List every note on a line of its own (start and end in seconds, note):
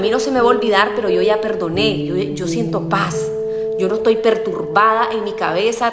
0.00 0.34 A3
0.37 1.04 G#3
1.04 1.73 A3
1.74 2.41 D3
2.41 3.10 E3
3.10 5.86 A3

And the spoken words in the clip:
mí no se me va a olvidar, pero yo ya perdoné, yo, yo siento paz. Yo no estoy perturbada en mi cabeza